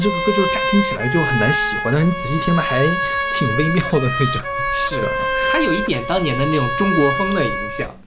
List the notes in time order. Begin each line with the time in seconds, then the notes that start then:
0.00 C5
0.98 G#4
1.97 C#5
3.93 D#5
4.43 C#5
4.90 C5
5.92 C#5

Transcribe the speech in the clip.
这个歌就是乍听起来就很难喜欢，但是你仔细听，它还挺微妙的那种。是啊，它有一点当年的那种中国风的影响，